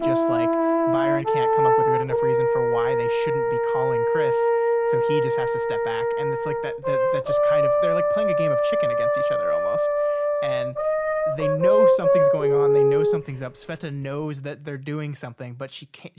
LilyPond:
\new Staff \with { instrumentName = "horn" } { \time 4/4 \tempo 4 = 145 e'2. a'4~ | a'4 ais'2.~ | ais'1~ | ais'1~ |
ais'8 c''4 d''2~ d''8~ | d''1~ | d''2 dis''4. cis''8 | c''4 cis''4 gis'2 | }